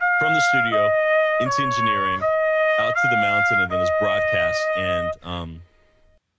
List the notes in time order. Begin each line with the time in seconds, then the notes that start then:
0.00 F5
0.71 D#5
1.45 C#5
2.21 D#5
2.95 F5
3.70 D#5